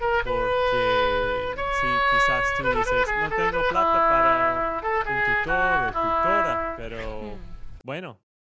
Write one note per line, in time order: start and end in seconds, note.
0.00 0.22 A#4
0.25 1.56 B4
1.56 2.63 C#5
2.63 2.74 B4
2.74 2.85 A4
2.85 3.06 B4
3.06 3.28 G#4
3.30 3.52 A4
3.52 3.73 B4
3.73 4.82 E4
4.82 5.04 A4
5.05 5.47 G#4
5.47 5.91 F#4
5.93 6.81 E4